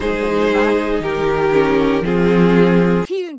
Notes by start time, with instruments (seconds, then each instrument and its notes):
0.00 cello G#3, viola D#4, violin G#4 C5
1.00 cello D#3, violin G4 A#4
1.52 viola C#4
2.00 cello F3, viola C4, violin F4 G#4